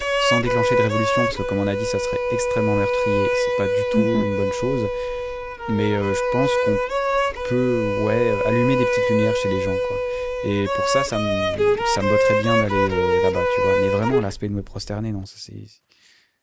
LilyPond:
\new Staff \with { instrumentName = "violin" } { \time 4/4 \tempo 4 = 135 cis''4 b'4 cis''4 b'4~ | b'1~ | b'1~ | b'8 ais'4 b'2 cis''8~ |
cis''8 b'2.~ b'8~ | b'1 | cis''4 dis''4 gis'8 ais'8 c''4 | cis''8 b'8 ais'4 b'4. ais'16 gis'16 | }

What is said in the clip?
sans déclencher de révolution, parce que comme on a dit, ça serait extrêmement meurtrier. C'est pas du tout mm-hmm. une bonne chose. Mais euh, je pense qu'on peut, ouais, allumer des petites lumières chez les gens, quoi. Et pour ça, ça me, ça me botterait bien d'aller euh, là-bas, tu vois. Mais vraiment, l'aspect de me prosterner, non, ça c'est